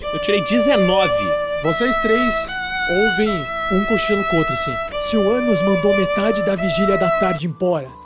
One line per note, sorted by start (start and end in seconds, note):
0.02 1.64 D5
1.64 2.46 E5
2.48 3.25 F#5
3.25 4.90 E5
4.91 6.56 D5
6.57 7.39 E5